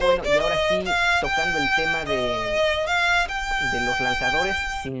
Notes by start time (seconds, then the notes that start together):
0.00 C5
0.24 D5
0.40 D#5
0.85 F5
1.23 G5
2.06 D#5
2.86 F5
3.28 G5